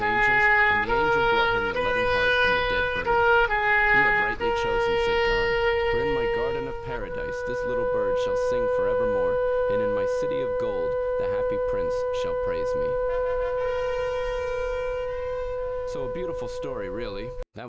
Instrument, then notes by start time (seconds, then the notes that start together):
oboe
0.00 G#4
0.87 A#4
1.74 B4
3.05 A#4
3.48 G#4
4.40 A#4
6.99 B4